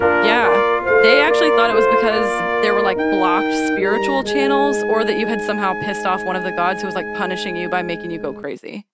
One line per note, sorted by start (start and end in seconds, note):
0.00 0.84 A#3
0.00 0.40 D4
0.00 0.41 F4
0.00 0.40 A#4
0.42 2.96 F4
0.42 0.83 A#4
0.42 0.84 D5
0.83 1.25 A3
0.83 1.25 C5
0.83 1.27 F5
1.25 1.68 A#3
1.25 1.68 A#4
1.25 1.68 D5
1.68 2.11 A3
1.68 2.10 C5
2.10 2.95 A#3
2.10 4.26 A#4
2.10 2.95 D5
2.95 3.78 D#4
2.95 8.43 D#4
2.95 3.82 G5
3.78 4.21 G3
3.78 4.25 A#5
4.23 8.43 G#3
4.23 8.43 C5
4.23 8.43 G#5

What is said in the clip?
Yeah. They actually thought it was because there were like blocked spiritual channels or that you had somehow pissed off one of the gods who was like punishing you by making you go crazy.